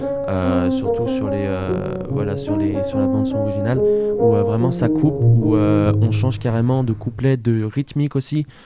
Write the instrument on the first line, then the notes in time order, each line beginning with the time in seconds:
tuba
0.00 C#4
0.41 C4
0.84 A#3
1.05 C4
1.23 C#4
1.68 F#3
2.10 C#3
2.47 D#4
2.73 C#4
2.91 C4
3.30 C#4
3.75 G#3
4.18 A#3
4.58 F3
4.80 D#3
5.02 C#3
5.19 A#2
5.41 D#3
5.84 G#2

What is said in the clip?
euh, surtout sur les euh, voilà sur les sur la bande son originale où euh, vraiment ça coupe, où on change carrément de couplet, de rythmique aussi.